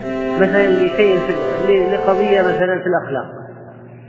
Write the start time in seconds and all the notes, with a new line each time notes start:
0.00 C4 G4 E5
0.44 D4
0.87 C4 G4 C5
1.31 B3
1.75 A3 A4 F#5